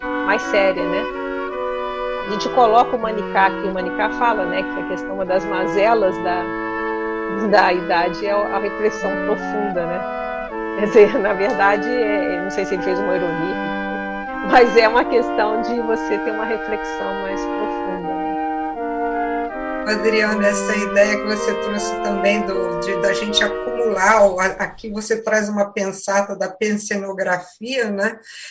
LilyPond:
<<
  \new Staff \with { instrumentName = "flute" } { \time 4/4 \tempo 4 = 80 b'4. cis''8 d''4 cis''4~ | cis''4 b'2. | cis''2 b'4 cis''4 | d''8 fis''8 e''4 cis''4 fis''4~ |
fis''4 g''2. | f''4 g''2 gis''4 | g''4 f''4 dis''4 d''4 | dis''4 f''4 d''4 dis''4 | }
  \new Staff \with { instrumentName = "oboe" } { \time 4/4 fis'4 b'8 ais'8 b'2 | ais'4 fis'2 gis'4 | a'2 b'4 a'4~ | a'4 b'4 a'2~ |
a'4 b'2 c''4 | ais'1~ | ais'4. gis'8 g'8 a'8 b'4 | c''2 ais'2 | }
  \new Staff \with { instrumentName = "clarinet" } { \time 4/4 d'8 e'8 fis'2 g'4 | fis'8 e'8 d'2 e'4~ | e'1 | d'8 cis'8 b4 e'4 d'4~ |
d'2. dis'4 | f'4 dis'2 f'4 | dis'4 d'4 dis'8 f'8 g'4~ | g'4 f'2 fis'4 | }
  \new Staff \with { instrumentName = "bassoon" } { \time 4/4 b8 cis'8 d'8 cis'8 b4 e4 | fis4 b,2 e4 | a,4 a4 gis4 a8 gis8 | fis4 gis4 a4 d4 |
d'4 b4 g4 c'4 | d'4 dis'2 d'4 | dis'4 ais4 c'4 g4 | c'8 ais8 a4 ais4 dis4 | }
>>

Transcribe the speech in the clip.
mais séria, né? A gente coloca o Manicá aqui, o Manicá fala né, que a questão uma das mazelas da, da idade é a reflexão profunda, né? Quer dizer, na verdade, é, não sei se ele fez uma ironia, que foi, mas é uma questão de você ter uma reflexão mais profunda, né? Adriana, essa ideia que você trouxe também do, de, da gente acumular, aqui você traz uma pensata da pensenografia, né?